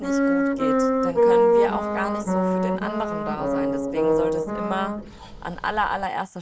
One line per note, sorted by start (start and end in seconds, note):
0.00 0.56 C#4
0.58 1.13 C4
1.14 1.68 A#3
1.68 2.23 G#3
2.25 2.79 F#3
2.79 3.35 G#3
3.37 3.92 C#3
3.92 4.45 D#3
4.45 5.01 G#3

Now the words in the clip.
nicht gut geht, dann können wir auch gar nicht so für den anderen da sein. Deswegen sollte es immer an aller, allererster